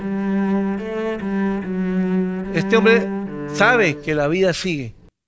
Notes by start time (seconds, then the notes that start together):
0.00 G3
0.78 A3
1.21 G3
1.63 F#3
2.44 G3
3.25 D3